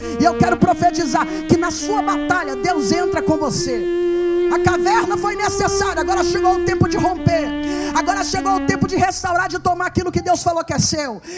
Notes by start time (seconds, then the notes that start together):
0.00 A#3
0.59 D#4
1.79 D4
2.41 G4
3.56 F4
5.34 G4
5.94 F4
6.83 E4
7.17 D4
8.33 C#4